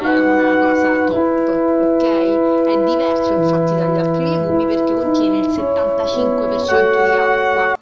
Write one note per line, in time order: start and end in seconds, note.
0.00 1.11 D#4
0.00 1.11 F#4
0.00 5.56 B4
0.00 1.12 F#5
1.11 6.67 E4
1.11 3.34 E4
1.11 6.67 G#5
3.34 4.45 E3
4.48 5.00 E4
5.00 5.56 D#4
5.56 6.12 C#4
5.56 7.75 C#5
6.15 6.68 B3
6.67 7.75 A3
6.67 7.75 F#4
6.67 7.75 F#5